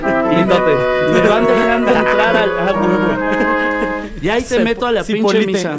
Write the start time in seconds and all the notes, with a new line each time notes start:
0.00 C4 E4 G4 E5
0.23 A4
0.45 B3 F#4 B4 D#5
1.35 A#3 C#5 E5
1.80 B3 B4 D#5
2.25 F3 G#4 C#5
2.72 G3 D#4 A#4
3.14 G#3 G#4 C5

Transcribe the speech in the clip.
Y me, me van dejando entrar al a huevo. Y ahí te meto a la pinche misa.